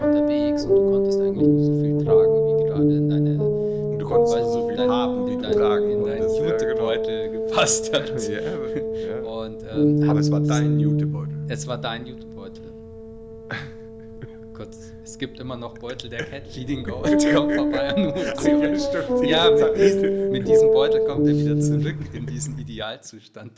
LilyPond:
\new Staff \with { instrumentName = "tuba" } { \time 4/4 \tempo 4 = 88 d'4 g4 d4 a4 | d4 gis4 ais4 b4 | gis4 a2.~ | a2~ a16 d4.~ d16~ |
d16 a2.~ a8.~ | a1~ | a4 d'4 cis'4 d'8 cis'8 | b8 a8 g4 a4 d4 | }